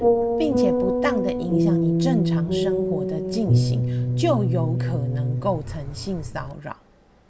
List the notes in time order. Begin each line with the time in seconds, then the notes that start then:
0.00 A#3
0.50 B3
1.48 E3
2.47 F#3
3.47 B2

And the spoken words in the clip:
并且不当的影响你正常生活的进行，就有可能构成性骚扰。